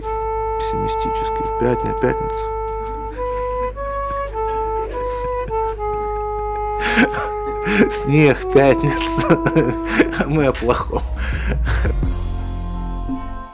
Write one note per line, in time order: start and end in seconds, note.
0.00 3.15 A4
3.15 3.72 B4
3.73 4.29 C#5
4.29 4.87 A4
4.91 5.47 B4
5.47 5.74 A4
5.74 8.34 G#4
8.36 8.63 F#4
8.63 10.36 E4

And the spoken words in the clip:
пессимистический. Пятня, пятница. Снег, пятница. Мы о плохом.